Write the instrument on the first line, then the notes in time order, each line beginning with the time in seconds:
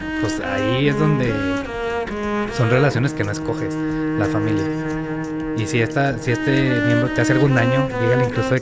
cello
0.00 D#4
0.41 C4
0.83 G#3
1.27 C#4
1.65 A#3
2.09 G#3
2.48 A#3
2.94 D#3
6.28 D#4
6.66 D4
7.06 D#4
7.48 C4
7.91 B3
8.34 C4